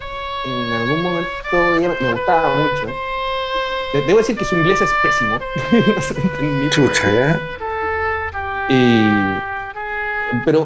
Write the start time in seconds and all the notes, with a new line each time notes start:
0.00 C#5
1.43 D5
1.82 C5
2.15 B4
2.86 C5
4.36 D5
5.40 C5
6.14 B4
7.59 A4
8.33 G4
9.74 G#4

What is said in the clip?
en algún momento ella me- gustaba mucho. De- Debo decir que su inglés es pésimo. no se entendí. Chucha, ¿ya? Y- pero